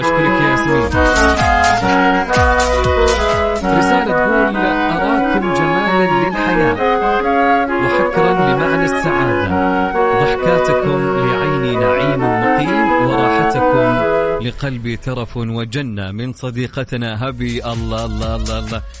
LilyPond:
<<
  \new Staff \with { instrumentName = "flute" } { \time 4/4 \tempo 4 = 133 b'4. cis''8 dis''4 f''4 | fis''4 dis''2 e''4 | fis''4 dis''8 e''8 fis''2 | gis''4 ais''4 gis''4 fis''4 |
f''4 cis''4 fis''4 gis''4~ | gis''4 fis''2 dis''4 | cis''2 dis''8 e''8 fis''4 | gis''4 fis''4. e''4. | }
  \new Staff \with { instrumentName = "oboe" } { \time 4/4 gis'2 fis'4 gis'4 | ais'4 fis'4 b'2 | ais'4 fis'4 b'4 ais'8 b'8 | cis''2 c''8 cis''8 dis''8 c''8 |
cis''4 gis'4 cis''8 ais'8 b'8 cis''16 dis''16 | cis''8 b'8 ais'4 cis''4 b'4 | ais'2 b'4 a'4 | gis'4 cis''4 b'2 | }
  \new Staff \with { instrumentName = "clarinet" } { \time 4/4 e'2 dis'8 cis'8 b4 | cis'4 b4 fis'4 gis'4 | cis'4 b8 cis'8 dis'4 cis'8 dis'8 | f'4 fis'8 f'8 dis'4 gis'4~ |
gis'4 f'4 fis'2 | f'4 cis'4 fis'2~ | fis'2.~ fis'8 dis'8 | e'2 dis'4 gis'4 | }
  \new Staff \with { instrumentName = "bassoon" } { \time 4/4 e8 fis8 gis8 ais8 b8 a8 gis4 | fis4 b4. ais8 gis4 | fis4 b4 gis4 cis'4 | cis4 fis4 gis8 ais8 c'8 gis8 |
cis'4. b8 ais8 fis8 cis'4 | cis4 fis4 ais4 b4 | fis2 b8 cis'8 dis'8 c'8 | cis'8 b8 a4 b4 e4 | }
>>